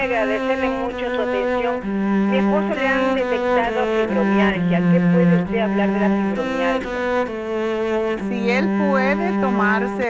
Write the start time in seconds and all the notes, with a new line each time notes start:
0.00 C4
0.90 B3
1.83 G3
2.74 C4
3.19 B3
3.64 A3
4.08 G3
4.55 F3
5.45 G3
6.36 C4
6.84 B3
7.26 A3
8.19 G3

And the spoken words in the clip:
agradecerle mucho su atención. Mi esposo le han detectado fibromialgia. ¿Qué puede usted hablar de la fibromialgia? Si él puede tomarse